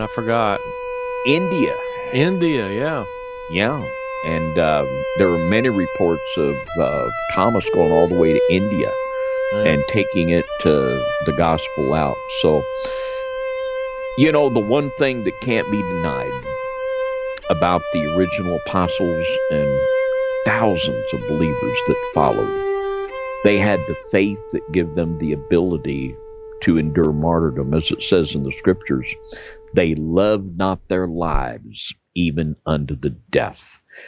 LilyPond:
\new Staff \with { instrumentName = "violin" } { \time 4/4 \tempo 4 = 63 b'1 | c''2. e''4 | a'8 b'8 c''2 d''4 | c''1~ |
c''16 b'4 c''4 d''4. c''16~ | c''2~ c''16 b'4 g'8.~ | g'16 c''4 a'2~ a'8.~ | a'1 | }